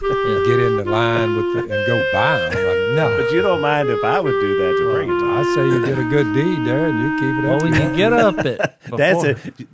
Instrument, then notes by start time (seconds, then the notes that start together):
clarinet
0.01 G4
0.83 F4
1.69 C5
2.51 A#4
3.78 G#4
4.22 G4
5.05 F4
5.90 D#4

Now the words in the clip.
Yeah. get in the line with the, and go buy them. no, But you don't mind if I would do that to bring it to you. I say you did a good deed there, and you keep it up. Well, when you get up at That's it.